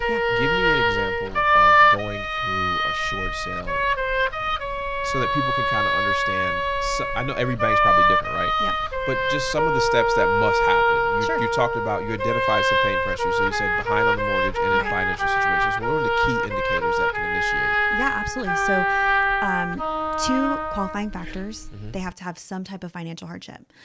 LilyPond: \new Staff \with { instrumentName = "oboe" } { \time 4/4 \tempo 4 = 91 ais'2 d''4 dis''4~ | dis''4. cis''8 c''8 dis''8 cis''4~ | cis''2.~ cis''8 d''8~ | d''8 dis''4 c''4 ais'4.~ |
ais'2~ ais'8 c''4. | ais'8 gis'8 ais'8 c''8 ais'8 gis'8 g'4 | ais'4 c''8 ais'8 gis'2 | g'2 dis'2 | }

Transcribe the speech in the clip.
Yeah. Give me an example of going through a short sale, so that people can kind of understand. So, I know every bank's probably different, right? Yep. But just some of the steps that must happen. You Sure. you talked about you identified some pain pressure. So you said behind on the mortgage and in Right. financial situations. So what are the key indicators that can initiate? Yeah, absolutely. So, um, two qualifying factors Mm-hmm. they have to have some type of financial hardship.